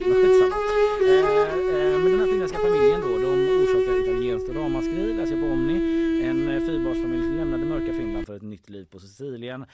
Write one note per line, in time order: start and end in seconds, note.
0.00 0.50 F#4
0.50 1.00 G#4
1.00 1.22 F#4
1.22 1.47 G#4
1.50 2.50 F#4
2.53 3.01 G#4
3.01 4.50 F#4
4.50 8.24 E4